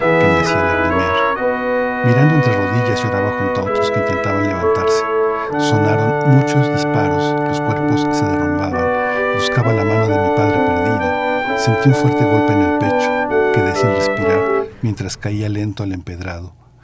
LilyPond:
<<
  \new Staff \with { instrumentName = "trumpet" } { \time 4/4 \tempo 4 = 131 e''4 b'4 cis''4 dis''4~ | dis''1 | e''2 cis''2 | fis''1~ |
fis''2. d''4~ | d''4 e''4 fis''2 | g''2 fis''2 | g''4 fis''4 e''2 | }
  \new Staff \with { instrumentName = "horn" } { \time 4/4 gis'2 ais'4 b'4~ | b'1~ | b'2 a'2~ | a'1~ |
a'2. b'4~ | b'4 a'2. | b'4 a'2. | b'4 fis'4 b'4 a'8 g'8 | }
  \new Staff \with { instrumentName = "trombone" } { \time 4/4 b4 e'2 fis'4~ | fis'1 | e'1 | d'1~ |
d'2. fis'4 | g'4 e'4 d'2~ | d'4 e'4 d'2~ | d'2. cis'4 | }
  \new Staff \with { instrumentName = "tuba" } { \time 4/4 e4 e'8 dis'8 cis'4 b4~ | b1 | gis2 a2 | d1~ |
d4 d'2 b4~ | b4 cis'4 d'4 c'4 | b4 cis'4 d'2 | b4 a4 g4 a4 | }
>>